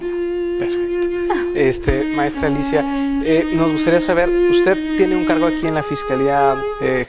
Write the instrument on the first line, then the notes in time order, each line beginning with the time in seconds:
viola
0.01 F4
1.85 D#4
2.34 C#4
3.24 D#4
4.23 F4
4.69 D#4
5.62 G#4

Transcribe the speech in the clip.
Nava. Perfecto. Este, maestra Alicia, eh, nos gustaría saber, usted tiene un cargo aquí en la Fiscalía eh,